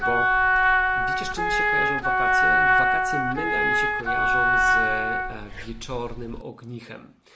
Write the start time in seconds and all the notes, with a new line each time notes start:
0.00 F#4
1.36 G#4
2.02 F#4
3.35 G#4
4.04 F#4